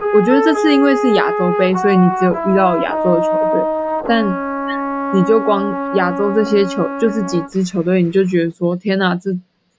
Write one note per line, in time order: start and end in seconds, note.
0.00 0.28 G#4
0.28 0.54 A4
0.54 1.69 G#4
1.73 2.31 F#4
2.32 2.88 E4
2.88 4.04 D#4
4.05 7.52 C#4